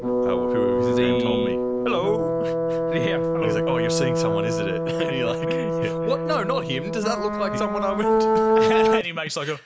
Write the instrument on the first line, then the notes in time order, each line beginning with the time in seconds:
bassoon
0.00 B2
2.00 E3
7.01 G#3
8.01 A3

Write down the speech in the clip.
Uh, who his The- name told me. Hello. Yeah, And he's like, oh, you're seeing someone, isn't it? And you're like, what? No, not him. Does that look like someone I would? and he makes like a.